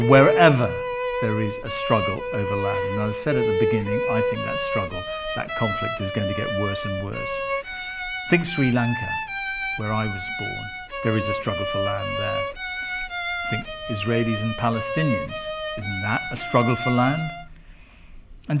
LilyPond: \new Staff \with { instrumentName = "violin" } { \time 4/4 \tempo 4 = 110 a'4 b'2 cis''4 | b'2 a'4 b'4 | cis''4 dis''4 e''4 d''4~ | d''4 cis''4 fis''4. g''8 |
a''4 g''4 fis''2 | cis''4 d''4 cis''4 fis''4 | f''4 dis''2 cis''4 | dis''4 fis''4 f''2 | }